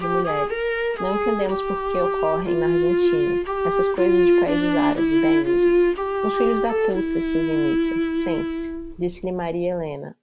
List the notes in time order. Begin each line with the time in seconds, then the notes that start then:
0.00 G4
0.25 G#4
0.50 A#4
0.96 G#4
1.50 G4
2.45 F4
3.46 G4
3.97 F4
4.46 D4
4.96 E4
5.45 F4
5.96 G4
6.69 A4
6.94 E4